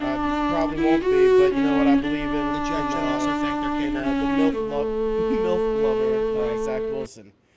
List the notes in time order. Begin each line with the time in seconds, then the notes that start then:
0.00 D4
0.77 E4
1.01 F#4
1.51 C#4
2.03 D4
4.03 C#4
4.53 A3